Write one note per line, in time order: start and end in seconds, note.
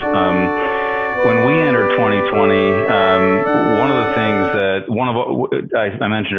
0.00 0.59 D4
0.00 1.72 F#4
0.00 1.17 A4
0.00 2.31 D5
0.59 1.14 C#4
1.14 2.29 B3
1.14 2.31 B4
1.72 2.87 G4
2.31 3.46 A3
2.31 3.44 C#5
2.31 3.45 E5
2.87 4.60 A4
3.44 4.03 D4
3.44 4.59 D5
3.44 4.60 F#5
4.06 4.60 C#4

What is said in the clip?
Um, when we entered 2020, um, one of the things that one of I, I mentioned